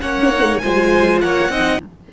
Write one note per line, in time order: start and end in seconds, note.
0.00 0.62 A#3
0.00 0.30 C#4
0.00 0.61 C#5
0.00 0.58 F#5
0.31 0.61 D#4
0.58 1.21 G#3
0.58 1.51 F4
0.58 1.22 C5
0.58 1.18 G#5
1.21 1.49 A#3
1.21 1.51 C#5
1.21 1.79 F#5
1.49 1.79 C4
1.49 1.79 D#4
1.49 1.79 D#5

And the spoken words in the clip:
Köszönjék az igaz alapítványnak.